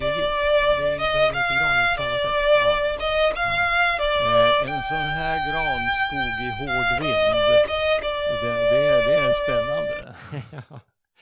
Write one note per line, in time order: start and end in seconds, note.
0.00 0.98 D5
0.98 1.31 D#5
1.33 1.97 F5
1.97 2.97 D5
2.99 3.32 D#5
3.35 3.98 F5
3.98 4.65 D5
4.66 6.66 G5
6.66 7.00 F5
7.01 7.32 D#5
7.32 7.66 D5
7.67 8.00 D#5
8.02 10.02 D5